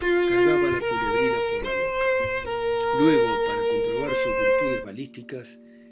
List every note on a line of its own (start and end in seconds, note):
0.01 0.80 F4
0.80 1.61 A#4
1.64 2.44 C5
2.44 4.06 A#4
4.06 4.85 C5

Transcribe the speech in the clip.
cargaba la culebrina por la boca. Luego, para comprobar sus virtudes balísticas,